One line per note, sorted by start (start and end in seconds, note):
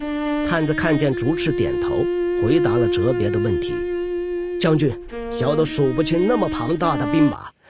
0.00 0.56 D4
0.58 1.11 D#4
1.11 5.07 F4
5.11 5.65 A#3
5.65 6.78 D#4
6.81 7.34 D4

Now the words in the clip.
探子看见竹赤点头，回答了哲别的问题。将军，小的数不清那么庞大的兵马，